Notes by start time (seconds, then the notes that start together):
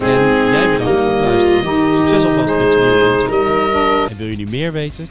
0.00 G#3 C4 D#4 G#4
0.80 G3 A#3 D#5
1.24 F4
1.62 D#3 D#4 G4
2.44 G#3 G#4 C5
3.28 G3 A#4 D#5
3.70 D4